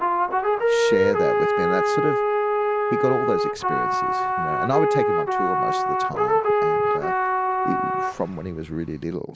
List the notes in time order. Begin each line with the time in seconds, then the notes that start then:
0.00 F4
0.31 F#4
0.43 G#4
0.59 A#4
1.14 G#4
3.62 F#4
4.71 G#4
5.26 F#4
6.17 G#4
6.28 A4
6.44 G#4
7.01 F#4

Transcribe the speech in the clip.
share that with me, and that sort of he got all those experiences, you know. And I would take him on tour most of the time, and uh, he, from when he was really little.